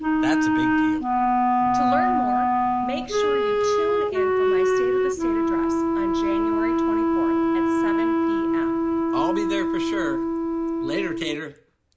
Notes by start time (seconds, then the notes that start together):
0.00 D#4
1.00 B3
3.08 G#4
4.11 F#4
5.15 E4